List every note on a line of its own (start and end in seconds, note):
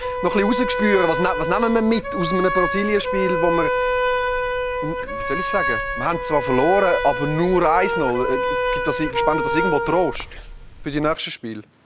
0.00 2.02 B4
2.02 3.03 C#5
3.03 5.06 B4
5.06 6.08 C#5
6.09 7.61 B4
7.61 8.12 A#4
8.13 9.13 B4
9.13 10.15 A#4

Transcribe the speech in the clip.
noch ein bisschen rausspüren, was, ne-, was nehmen wir mit aus einem Brasilien-Spiel, wo wir wie soll ich sagen? Wir haben zwar verloren, aber nur 1-0. Äh, spendet das irgendwo Trost für die nächsten Spiele?